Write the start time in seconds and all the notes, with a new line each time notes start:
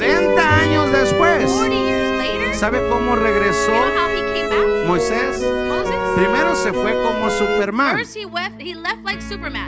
0.00 G3 D4 B4
0.44 G2 G4 D5
0.91 G3
1.37 C4 C5 D#5
2.25 G#3 G#4
2.70 C#4 C#5 E5
4.49 G#3 B4
4.92 A#3 F#4 C#5
5.39 B3 B4 D#5
5.83 F#3 A#4 C#5
6.71 B3 B4 D#5
7.18 G#3 G#4 F5